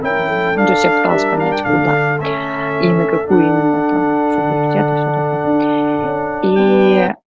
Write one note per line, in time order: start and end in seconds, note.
0.00 0.54 C#4
0.00 0.55 E4
0.00 0.28 A#4
0.00 0.57 G5
0.28 1.09 A4
0.54 1.08 D4
0.54 2.18 D4
0.54 1.09 F5
1.08 1.63 G3
1.08 1.64 A#4
1.08 1.36 E5
1.39 1.51 F5
1.51 1.64 G5
1.64 2.19 D3
1.64 6.57 A4
1.64 2.19 F5
2.19 3.28 A3
2.19 3.26 C#4
2.19 3.29 E5
3.26 7.07 D4
3.26 4.37 D4
3.26 6.55 F#5
4.37 5.44 D3
5.44 5.98 D4
6.03 6.57 C#4
6.55 7.09 B3
6.55 7.09 B4
6.55 7.09 G5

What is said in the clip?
то есть я пыталась понять, куда и на какую именно там факультет и все такое. И